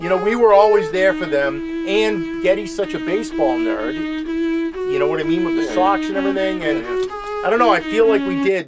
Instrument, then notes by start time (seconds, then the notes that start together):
viola
0.00 G#4
0.51 A4
0.93 D#4
1.42 E4
2.81 D#4
3.32 E4
3.78 D#4
4.25 E4
4.74 F#4
5.23 E4
5.68 D#4
6.12 C#4
6.35 D#4
6.62 E4
6.84 F#4
7.09 G#4
7.57 E4
7.79 D#4
8.02 C#4